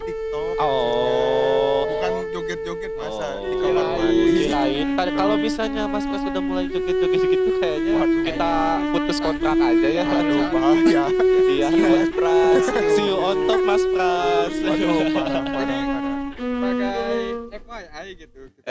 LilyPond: \new Staff \with { instrumentName = "viola" } { \time 4/4 \tempo 4 = 110 a'1~ | a'2~ a'16 fis'4 e'8.~ | e'16 d'8 cis'8 d'4 cis'4.~ cis'16~ | cis'16 fis'2 e'4 d'8.~ |
d'4~ d'16 e'4 d'4 e'8.~ | e'16 fis'4 e'4 fis'4 gis'8. | fis'2 gis'8 dis'4. | cis'2 b4 ais4 | }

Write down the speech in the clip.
tiktok Oh. maksudnya. bukan joget-joget masa Oh. di kamar mandi Kirain. Kalau misalnya Mas Pras sudah mulai joget-joget gitu kayaknya Waduh. kita putus kontrak aja ya. Aduh, bahaya. iya. Iya. See you Mas Pras. See you on top Mas Pras. waduh parah parah Jadi- parah sebagai FYI gitu kita